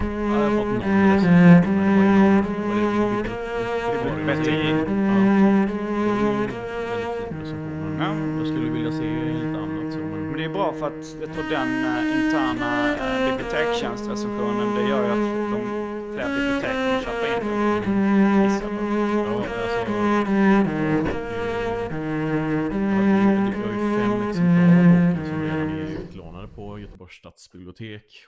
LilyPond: \new Staff \with { instrumentName = "cello" } { \time 4/4 \tempo 4 = 74 gis4 g8 f8 g4 gis4 | ais4 dis4 g4 gis4 | ais4 dis2.~ | dis2 dis'4. d'8 |
c'8 ais8 gis2. | cis'8 c'8 ais8 gis8 g4 gis4 | ais8 gis8 g8 dis8 ais4 dis4 | g4 gis4 f4 dis4 | }